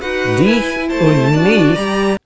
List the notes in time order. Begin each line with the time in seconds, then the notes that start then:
0.00 D#4 F#4 B4 F#5
0.44 E4 G#5
0.88 A3 C5 A5
1.32 D4 F#4 D5
1.74 G3 G4 A#5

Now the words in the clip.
dich und mich